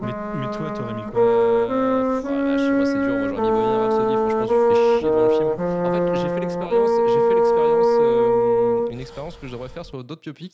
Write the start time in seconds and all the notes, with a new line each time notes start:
0.00 G#3
1.13 A#3
1.67 C4
2.22 C#4
3.36 A3
4.47 A#3
5.00 D#3
5.57 F3
6.69 A#3